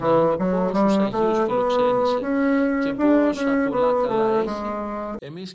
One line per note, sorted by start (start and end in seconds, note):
0.00 0.36 E3
0.38 0.72 F#3
0.72 1.09 G3
1.12 1.48 A3
1.48 2.20 B3
2.20 2.95 C#4
2.98 3.34 D4
3.34 3.71 C#4
3.71 4.08 B3
4.08 4.44 A3
4.44 5.19 G#3